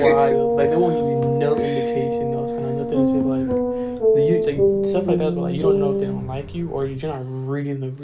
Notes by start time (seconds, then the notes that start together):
0.00 A#3
2.93 C4
3.47 B3
4.00 A3
4.57 G3
5.05 F3
5.62 G3